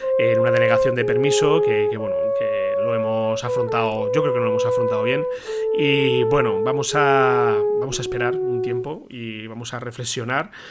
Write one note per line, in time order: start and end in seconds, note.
0.00 0.97 C5
0.97 1.95 G#4
1.96 3.44 C#5
3.44 3.66 B4
3.66 3.91 A4
3.95 5.42 B4
5.45 6.88 A4
6.88 7.86 G#4
7.88 8.87 F#4